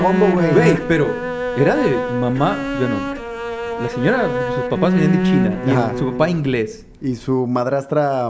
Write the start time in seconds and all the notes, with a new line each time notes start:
0.00 F#3
0.37 E3
0.78 B3
2.37 C#4
3.15 A#3
3.91 B3
4.74 F#3
5.54 B2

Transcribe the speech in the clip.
combo, güey. Güey, pero era de mamá, bueno, la señora, sus papás venían de China y el- su papá inglés, Y su madrastra